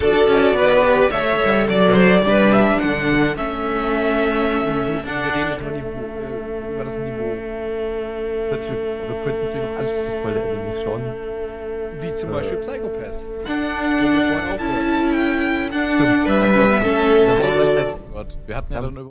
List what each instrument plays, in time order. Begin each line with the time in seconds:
0.00 cello D4, viola F#4, violin A4 D5
0.27 cello C#4
0.52 cello B3, violin B4
0.83 viola G4
1.11 cello A3, viola A4, violin C#5 E5
1.44 cello G3
1.68 cello F#3, violin D5
1.92 violin C5
2.22 cello G3, viola D4
2.28 violin B4
2.52 violin E5
2.79 cello D3, violin A4 F#5
3.36 cello A3, viola C#4, violin E5
5.04 cello D4, viola D4, violin F#5
5.60 cello A3, viola C#4, violin E5
13.45 viola D4, cello D4, violin F#5
14.58 cello C#4, viola E4, violin A5
15.12 violin G5
15.71 cello D4, viola D4, violin F#5
16.25 cello G3, violin B4 E5
16.54 viola C#4
16.70 viola B3
16.82 cello A3, viola C#4, violin A4
17.36 cello D3, viola F#4, violin D5